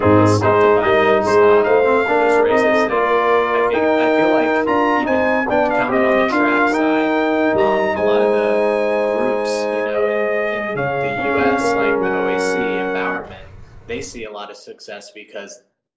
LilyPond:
<<
  \new Staff \with { instrumentName = "trumpet" } { \time 4/4 \tempo 4 = 145 gis'4 c''4 dis''4 c''4 | f''2 dis''4 d''4~ | d''4 g''2~ g''16 ais''8.~ | ais''16 gis''4 g''8 f''8 dis''4 f''8.~ |
f''16 g''2 ais''4 gis''8.~ | gis''1 | dis''2 f''2~ | f''4 fis''2. | }
  \new Staff \with { instrumentName = "horn" } { \time 4/4 dis'4 gis'4 ais'4 gis'4 | c''4 ais'4. a'8 ais'4~ | ais'1~ | ais'16 c''4 d''4 c''4 ais'8.~ |
ais'2.~ ais'16 c''8.~ | c''1~ | c''2 cis''4 gis'4 | ais'1 | }
  \new Staff \with { instrumentName = "trombone" } { \time 4/4 c'4 dis'2.~ | dis'8 c'8 d'4 dis'4 f'4~ | f'4 dis'2~ dis'16 f'8.~ | f'16 dis'4 d'4 g'4 f'8.~ |
f'16 dis'2.~ dis'8.~ | dis'1 | gis'2. cis'4~ | cis'1 | }
  \new Staff \with { instrumentName = "tuba" } { \time 4/4 gis,4 gis4 g4 gis4 | a4 ais4 c'4 ais4~ | ais4 dis'2~ dis'16 d'8.~ | d'16 c'4 b4 c'4 d'8.~ |
d'16 dis'2 g4 gis8.~ | gis1~ | gis2 cis4 cis'8 c'8 | ais8 gis8 fis2. | }
>>